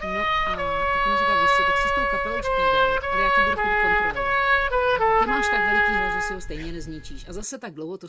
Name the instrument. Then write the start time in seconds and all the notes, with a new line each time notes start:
oboe
0.00 D#5
0.57 C#5
2.43 C5
3.02 C#5
3.56 G#4
4.15 C#5
4.70 B4
4.99 A4
5.26 G#4